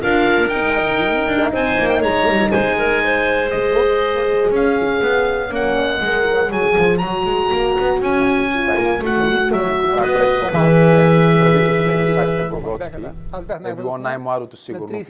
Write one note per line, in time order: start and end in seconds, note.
0.00 0.51 D4
0.00 0.50 F4
0.00 1.52 A#4
0.00 0.48 F5
0.48 1.26 D#4
0.48 3.51 D#4
0.48 1.48 G5
1.27 1.52 D4
1.52 1.77 C4
1.52 2.00 C5
1.52 1.88 G#5
1.78 2.02 A#3
1.88 2.01 G5
2.00 2.27 G#3
2.00 2.50 C#5
2.00 2.51 A#5
2.27 2.52 G3
2.51 4.50 G#3
2.51 2.76 C5
2.51 3.50 G#5
2.77 3.02 A#4
3.04 4.52 C5
3.50 5.49 G#4
3.50 4.50 D#5
4.50 5.00 C#4
4.50 10.01 C#5
4.50 5.54 F5
5.01 5.50 B3
5.49 6.00 A#3
5.49 5.99 C#4
5.49 6.52 F#5
6.01 6.51 G#3
6.01 6.49 A#4
6.49 6.76 F#3
6.49 6.99 G#4
6.49 6.98 G#5
6.77 7.01 F3
6.98 7.25 F#3
6.98 8.51 F#4
6.98 7.98 A#5
7.25 7.50 G#3
7.52 7.77 A#3
7.79 7.99 B3
7.99 8.74 C#4
7.99 9.03 G#5
8.53 8.99 F4
8.77 9.01 A#3
8.99 9.51 A3
8.99 10.49 F#4
9.05 9.52 F#5
9.51 10.01 F#3
9.51 10.01 E5
10.01 10.52 B3
10.01 12.51 B4
10.01 10.51 D#5
10.52 12.52 E3
10.52 12.52 G#4
10.52 12.53 E5